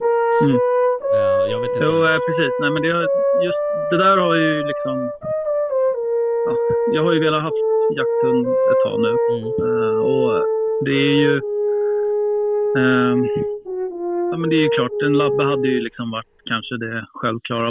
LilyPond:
\new Staff \with { instrumentName = "horn" } { \time 4/4 \tempo 4 = 121 ais'4 b'4 cis''4 b'4~ | b'2 cis''4 d''4~ | d''2~ d''8 dis''8 d''8 c''8 | ais'2. a'4 |
ais'4 c''4 ais'4 a'4~ | a'2 ais'4 gis'4~ | gis'2.~ gis'8 fis'8 | f'4 ais'4 gis'2 | }